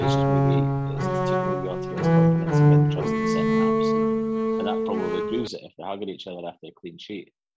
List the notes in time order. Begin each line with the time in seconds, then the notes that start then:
0.00 C#3
1.00 F#3
2.00 E3
2.50 D3
3.03 A3
4.97 G#3